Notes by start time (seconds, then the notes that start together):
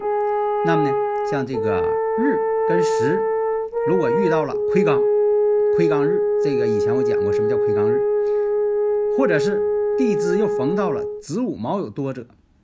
0.00 G#4
1.52 A4
3.72 A#4
4.49 G#4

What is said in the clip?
那么呢，像这个日跟时，如果遇到了魁罡，魁罡日，这个以前我讲过什么叫魁罡日，或者是地支又逢到了子午卯酉多者，